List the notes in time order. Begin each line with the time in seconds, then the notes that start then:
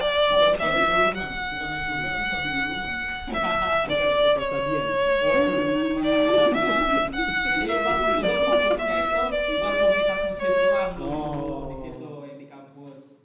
0.00 D5
0.59 E5
1.14 F#5
3.33 E5
3.89 D5
4.38 C#5
6.03 D5
6.54 E5
7.13 F#5
7.68 E5
8.22 D5
8.78 E5
9.31 D5
10.39 C#5